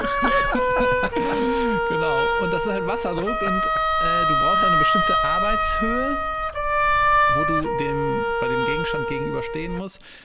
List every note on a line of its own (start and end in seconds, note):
0.00 0.54 C#5
0.54 1.09 B4
1.11 3.25 A#4
3.25 6.52 D#5
6.53 7.62 D5
7.64 9.80 A#4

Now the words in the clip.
genau. Und das ist halt Wasserdruck und äh, du brauchst eine bestimmte Arbeitshöhe, wo du dem, bei dem Gegenstand gegenüberstehen musst.